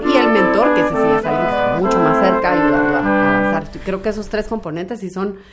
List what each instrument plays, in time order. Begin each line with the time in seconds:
0.00 bassoon D4, clarinet F4, oboe A4, flute D5
0.32 bassoon C4, clarinet E4
0.59 bassoon B3, clarinet D4, oboe G#4
0.89 bassoon A3, clarinet C4, oboe A4
1.22 bassoon G#3, clarinet B3, oboe B4, flute E5
1.50 flute D5
1.81 bassoon A3, clarinet C4, oboe E4, flute C5
2.41 bassoon D3, clarinet D4, oboe A4
2.72 oboe F#4
3.01 bassoon G3, oboe G4, flute B4